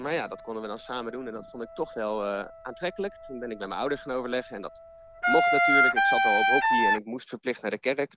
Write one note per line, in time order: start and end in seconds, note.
0.00 5.22 E5
5.22 5.92 F5
5.95 6.62 G5
6.62 6.97 A5